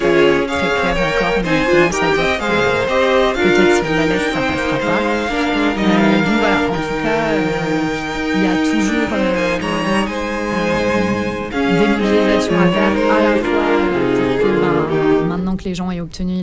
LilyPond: <<
  \new Staff \with { instrumentName = "violin" } { \time 4/4 \tempo 4 = 125 cis''4 f''4 g''4 gis''4 | g''4 f''4 dis''4 f''4 | g''2 f''2 | dis''8 f''4. g''2~ |
g''2.~ g''8 gis''8 | ais''4 gis''2. | f''4 dis''4 cis''4 c''4 | ais'4 gis'2 g'4 | }
  \new Staff \with { instrumentName = "violin" } { \time 4/4 gis'4 cis''2 c''4 | ais'8 dis''8 c''2 ais'4~ | ais'4 c''2 ais'4~ | ais'1~ |
ais'2. c''4 | cis''4 c''2. | gis'2~ gis'8 ais'4 gis'16 g'16 | f'4.~ f'16 dis'16 f'4 dis'4 | }
  \new Staff \with { instrumentName = "viola" } { \time 4/4 f'4 gis'4 ais'4 dis'8 f'8 | g'4 gis'4 g'4 f'4 | dis'2. d'4 | dis'4 d'4 dis'2~ |
dis'1~ | dis'1 | cis'4 dis'4 f'8 dis'4. | d'4 dis'4 ais2 | }
  \new Staff \with { instrumentName = "cello" } { \time 4/4 cis'4. c'8 ais4 c'8 d'8 | dis'8 c'8 gis8 ais8 c'4 d'4 | dis'8 d'8 c'8 ais8 gis4 ais8 gis8 | g4 ais4 dis2~ |
dis4 dis'4. d'8 c'8 ais8 | gis8 g8 gis2. | cis'4 c'4 f8 g8 gis4 | ais4 c4 d4 dis4 | }
>>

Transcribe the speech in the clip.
pas très clair encore, mais ils commencent à dire que euh, peut-être s'ils la laissent, ça passera pas. donc voilà. En tout cas, il y a toujours euh, des mobilisations à faire à la fois euh, pour que ben, maintenant que les gens aient obtenu